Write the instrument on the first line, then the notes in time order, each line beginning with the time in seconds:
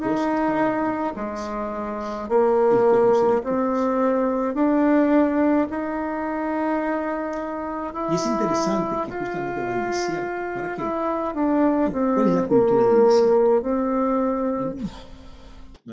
bassoon
0.00 D#4
1.16 G#3
2.28 A#3
3.43 C4
4.54 D4
5.70 D#4
7.93 E4
9.09 F4
10.78 E4
11.34 D4
11.92 C4
12.48 A#3
13.62 C4